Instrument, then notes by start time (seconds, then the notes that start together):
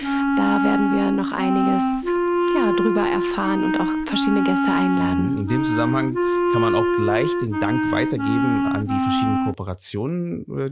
clarinet
0.00 C#4
1.35 C4
2.02 F4
3.38 D#4
4.08 C#4
5.44 D#4
6.12 F4
7.48 D#4
8.14 C#4
8.85 C4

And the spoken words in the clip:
Da werden wir noch einiges ja, drüber erfahren und auch verschiedene Gäste einladen. In dem Zusammenhang kann man auch gleich den Dank weitergeben an die verschiedenen Kooperationen, äh,